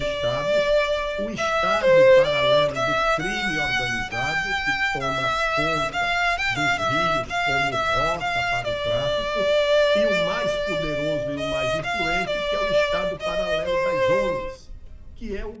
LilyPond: \new Staff \with { instrumentName = "violin" } { \time 4/4 \tempo 4 = 132 d''2. e''4 | c''4 d''4 e''4 fis''4~ | fis''4 g''2 e''4~ | e''4 f''4 g''8 f''8 e''4 |
f''4 e''4 f''4 d''4~ | d''1~ | d''4 dis''4 f''4 d''4~ | d''4 dis''4 c''2 | }